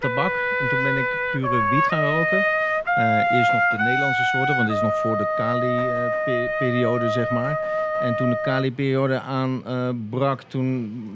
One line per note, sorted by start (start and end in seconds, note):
0.01 1.42 B4
1.42 1.89 C#5
1.89 2.83 D#5
2.86 3.77 F5
3.77 4.69 F#5
4.69 8.67 D#5